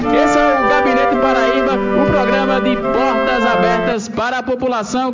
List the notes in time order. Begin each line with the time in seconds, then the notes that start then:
0.00 D4 A4 D5 F5
0.59 B3 G4 G5
0.86 F5
1.12 C4 C5 E5
1.69 G3 B4 D5
2.80 C4 C5 E5
3.39 A3 A4 F5
3.51 F3
3.68 E5